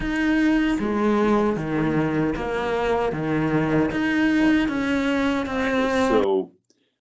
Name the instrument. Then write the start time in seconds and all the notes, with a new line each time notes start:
cello
0.00 D#4
0.79 G#3
1.56 D#3
2.36 A#3
3.12 D#3
3.91 D#4
4.68 C#4
5.45 C4